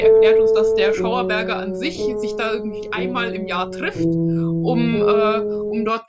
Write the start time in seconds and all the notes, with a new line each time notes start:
0.00 A3
0.96 F#3
1.97 G#3
2.95 F#3
3.95 E3
4.91 G#3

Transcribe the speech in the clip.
erklärt uns, dass der Schauerberger an sich sich da irgendwie einmal im Jahr trifft, um, äh, um dort